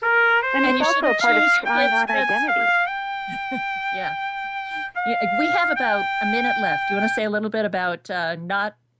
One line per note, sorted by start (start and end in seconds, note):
0.01 0.42 A#4
0.42 0.81 C5
0.81 1.01 C#5
1.02 1.20 D#5
1.20 1.61 F5
1.64 2.05 G5
2.07 2.48 G#5
2.48 2.86 F5
2.86 4.91 G5
4.94 5.76 F5
5.76 7.19 G5